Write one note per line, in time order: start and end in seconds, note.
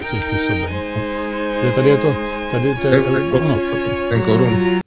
0.00 2.76 D#4
0.00 0.70 D#4
0.00 0.70 A#4
0.00 0.67 G5
0.67 2.77 G#3
0.67 2.75 C5
0.67 4.12 G#5
2.75 4.15 C#4
2.75 4.13 F4
2.75 4.81 C#5
4.13 4.81 F#3
4.13 4.47 F#4
4.13 4.81 A#5
4.47 4.81 F4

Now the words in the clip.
tím způsobem. Tady je to, tady to je, euro, no, ano. 27 korun.